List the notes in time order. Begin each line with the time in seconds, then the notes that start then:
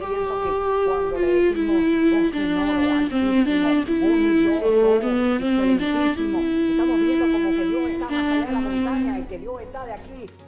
0.00 G4
1.15 F4
1.55 E4
2.33 D4
3.10 C4
3.45 D4
3.87 E4
4.61 A3
5.02 B3
5.40 C4
5.79 D4
6.16 E4
8.09 D4
8.46 C4